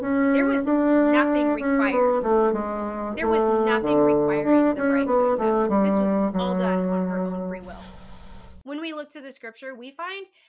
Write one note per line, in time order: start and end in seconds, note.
0.00 0.63 C#4
0.64 1.59 D4
1.59 1.89 C#4
1.89 2.21 B3
2.22 2.52 A3
2.52 3.15 G#3
3.21 3.81 A3
3.81 4.43 D3
4.43 4.75 D4
4.77 5.05 C#4
5.05 5.37 B3
5.37 5.68 A3
5.68 6.32 G3
6.32 7.58 F#3